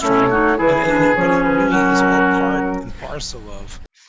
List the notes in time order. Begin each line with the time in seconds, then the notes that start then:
0.00 A3 C#4 E4 C#5
0.30 D#4 F#4
0.56 E3 E4 G#4 B4
0.86 D4
1.15 F3 C#4 C#5
1.43 B4
1.70 F#3 F#4 A#4